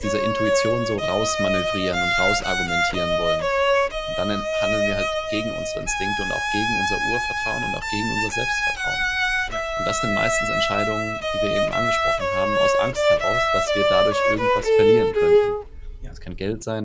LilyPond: \new Staff \with { instrumentName = "violin" } { \time 4/4 \tempo 4 = 123 cis''2 dis''2 | f''4 fis''8 f''8 dis''4 cis''4 | dis''1 | gis''1 |
a''4 gis''4 fis''4. e''8~ | e''2. dis''4 | e''4 cis''4. d''8 e''4 | d''4 cis''8 b'8 a'4 gis'4 | }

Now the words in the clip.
dieser Intuition so rausmanövrieren und rausargumentieren wollen. Und dann handeln wir halt gegen unsere Instinkte und auch gegen unser Urvertrauen und auch gegen unser Selbstvertrauen. Ja. Und das sind meistens Entscheidungen, die wir eben angesprochen haben, aus Angst heraus, dass wir dadurch irgendwas verlieren könnten. Ja. Das kann Geld sein,